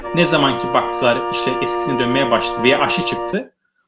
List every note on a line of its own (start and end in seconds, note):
0.00 3.33 A#3
0.00 3.33 F4
0.00 3.33 D5
0.00 3.33 A#5